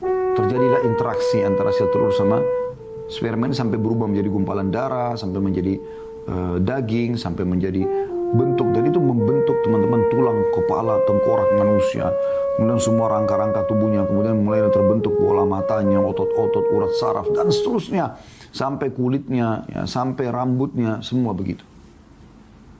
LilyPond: \new Staff \with { instrumentName = "horn" } { \time 4/4 \tempo 4 = 108 fis'4 b'8 ais'8 b'2~ | b'4 a'2.~ | a'1~ | a'2 g'8 f'4.~ |
f'8 ais'2. c''8~ | c''4. cis''2~ cis''8~ | cis''2 c''4 gis'4 | cis''8 c''8 ais'2 gis'4 | }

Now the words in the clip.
terjadilah interaksi antara sel telur sama sperma ini sampai berubah menjadi gumpalan darah, sampai menjadi uh, daging, sampai menjadi bentuk dan itu membentuk teman-teman tulang kepala tengkorak manusia kemudian semua rangka-rangka tubuhnya, kemudian mulai terbentuk bola matanya, otot-otot, urat saraf, dan seterusnya. Sampai kulitnya, ya, sampai rambutnya, semua begitu.